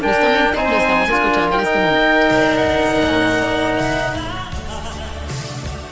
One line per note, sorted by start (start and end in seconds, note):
0.00 0.54 D4
0.00 0.56 A#4
0.00 0.56 G5
0.54 1.08 C4
0.54 1.08 D#4
0.54 1.09 C5
0.54 1.51 G#5
1.09 1.51 D4
1.09 1.64 F4
1.09 4.20 A#4
1.51 4.22 D#4
1.51 2.56 G5
1.64 4.21 D#4
2.56 4.18 F#5